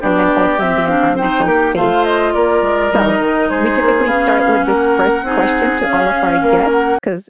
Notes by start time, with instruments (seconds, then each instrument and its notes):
0.00 bassoon B3, clarinet D4, oboe G4, flute D5
0.59 clarinet C4, bassoon C4, flute E5
0.86 clarinet D4, flute F5
1.15 clarinet D#4, oboe C5, flute G5
1.45 bassoon A#3, oboe G4
1.75 bassoon A3, clarinet F4, oboe C5, flute F5
2.04 flute D#5
2.33 bassoon A#3, oboe A#4, flute D5
2.61 bassoon G#3
2.91 bassoon G3, clarinet D#4, flute D#5
3.19 bassoon D#3
3.49 bassoon G#3, oboe G#4, flute C5
3.80 bassoon A#3
4.06 bassoon B3, clarinet C#4, flute F5
4.63 bassoon A#3, oboe A#4, flute F#5
5.22 bassoon C4, clarinet D#4, oboe G#4
5.82 clarinet C#4, bassoon C#4, flute F5
6.41 bassoon A#3, oboe A#4
6.71 flute F#5